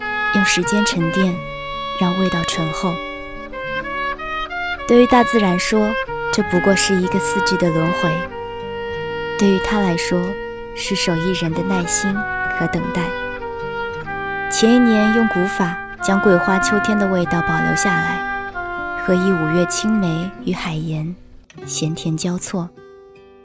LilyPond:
\new Staff \with { instrumentName = "oboe" } { \time 4/4 \tempo 4 = 94 gis'4 ais'8 c''8 cis''2~ | cis''4. c''8 cis''8 dis''8 f''8 cis''8~ | cis''4 c''8 ais'8 gis'4 ais'4 | c''4 ais'2.~ |
ais'4 b'4 ais'8 gis'8 fis'4 | b'4 ais'4 g'2~ | g'4 f'2 g'4~ | g'4 f'2. | }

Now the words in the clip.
用时间沉淀，让味道醇厚。对于大自然说，这不过是一个四季的轮回；对于他来说，是手艺人的耐心和等待。前一年用古法将桂花秋天的味道保留下来，和以五月青梅与海盐，咸甜交错。